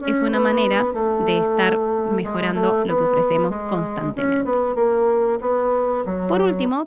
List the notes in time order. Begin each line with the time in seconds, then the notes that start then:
0.00 C#4
0.31 B3
0.93 A3
2.23 G#3
2.54 A3
2.87 B3
3.49 G#3
4.15 C#4
4.44 B3
4.75 A#3
5.41 B3
6.05 F#3